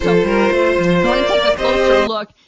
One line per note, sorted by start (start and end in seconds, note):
0.00 0.23 F3
0.00 1.30 F4
0.00 0.27 A4
0.00 1.04 C5
0.23 0.49 G3
0.23 0.52 A#4
0.51 0.77 A3
0.51 1.30 C5
0.78 1.04 F3
1.04 1.57 A#3
1.04 1.56 D5
1.30 1.56 A#4
1.30 1.56 D5
1.56 2.07 C4
1.56 2.07 G4
1.56 2.07 C5
1.56 2.07 D#5